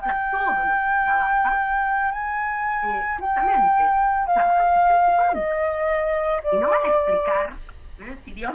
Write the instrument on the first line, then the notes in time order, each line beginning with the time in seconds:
flute
0.00 G5
2.11 G#5
3.20 G5
4.27 F5
5.34 D#5
6.43 D5